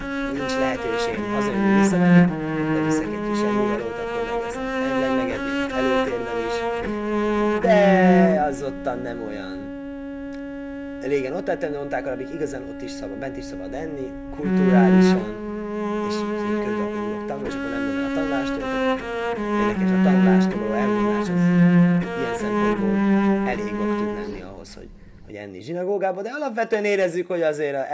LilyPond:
\new Staff \with { instrumentName = "cello" } { \time 4/4 \tempo 4 = 79 cis'8 c'8 ais8 gis8 g8 f8 dis4 | gis4 ais4 c'4 cis'8 c'8 | ais4 gis4 fis4 cis'4~ | cis'1~ |
cis'2. fis4 | gis2. cis'4~ | cis'8 c'8 ais8 gis8 fis4 gis4 | f4 ais8 gis8 g4 gis4 | }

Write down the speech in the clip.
nincs lehetőségem hazajönni, visszamenni, akkor beviszek egy kis ennivalót, akkor megeszem. Elvileg megetném előtérben is, de az ottan nem olyan. Régen ott tettem, de mondták arabik, igazán ott is szabad, bent is szabad enni, kulturálisan, és hogy közben akkor tudok tanulni, és akkor nem vonnak a tanulástól, tehát érdekes, a tanulástól való elvonás az ilyen szempontból elég ok tud lenni ahhoz, hogy, hogy enni zsinagógába, de alapvetően érezzük, hogy azért a